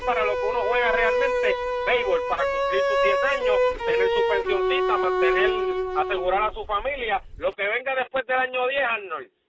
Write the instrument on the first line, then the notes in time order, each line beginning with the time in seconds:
violin
0.00 B4
2.37 C#5
3.40 B4
3.78 A#4
4.44 F#4